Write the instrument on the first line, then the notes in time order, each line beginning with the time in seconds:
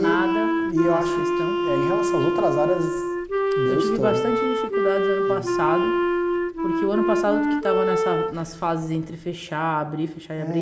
clarinet
0.00 E4
0.74 F4
3.28 G4
3.99 A4
4.70 G4
5.43 F4
6.53 E4
6.90 F4
7.25 D4
7.61 A4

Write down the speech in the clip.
nada E eu acho questão. É, em relação às outras áreas, deu eu tive estouro. bastante dificuldades ano passado, porque o ano passado que estava nas fases entre fechar, abrir, fechar e É, abrir,